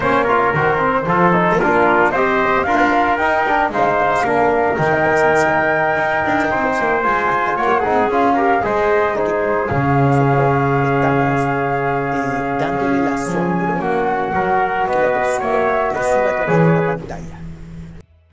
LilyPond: <<
  \new Staff \with { instrumentName = "flute" } { \time 4/4 \tempo 4 = 113 cis''4 c''2 ais'4 | dis''4 f''4 g''4 f''4~ | f''4 g''2.~ | g''4~ g''16 gis''4 fis''4 f''8.~ |
f''16 dis''4 c''4 f''4.~ f''16~ | f''1~ | f''4 gis''4 fis''2 | dis''4 e''4 dis''4 cis''4 | }
  \new Staff \with { instrumentName = "trumpet" } { \time 4/4 c''8 ais'4. a'4 f'4 | c''4 ais'2 c''4 | ais'1~ | ais'16 c''2 cis''8 gis'4 ais'16~ |
ais'16 c''4 gis'2~ gis'8.~ | gis'1~ | gis'2 fis'4 ais'4 | b'4 cis''4 b'2 | }
  \new Staff \with { instrumentName = "trombone" } { \time 4/4 cis'8 f'8 fis'8 c'8 f'8 dis'8 d'4 | g'4 f'4 dis'8 d'8 dis'4 | d'4 dis'2.~ | dis'4~ dis'16 f'4. dis'8 f'8 g'16~ |
g'16 gis'4 dis'4 cis'4.~ cis'16~ | cis'1~ | cis'2. fis'4~ | fis'2. gis'4 | }
  \new Staff \with { instrumentName = "double bass" } { \time 4/4 ais4 dis4 f4 ais4 | c'4 d'4 dis'4 gis4 | ais4 dis2~ dis16 dis'8 d'16~ | d'16 c'8 ais8 gis4 ais8 c'8 cis'8.~ |
cis'16 gis2 cis4.~ cis16~ | cis1 | cis'4 f4 ais4 fis4 | b4 ais4 b4 e4 | }
>>